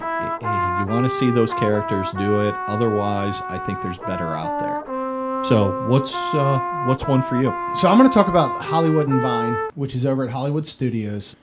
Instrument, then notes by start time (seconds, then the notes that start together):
trombone
0.00 E4
0.44 F4
0.88 G4
1.50 F4
1.73 E4
2.15 F#4
4.01 E4
4.41 D4
4.85 C4
6.12 F4
7.02 E4
7.44 F4
8.64 G4
9.10 A4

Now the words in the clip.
eh, eh, you want to see those characters do it. Otherwise, I think there's better out there. So what's uh, what's one for you? So I'm going to talk about Hollywood and Vine, which is over at Hollywood Studios.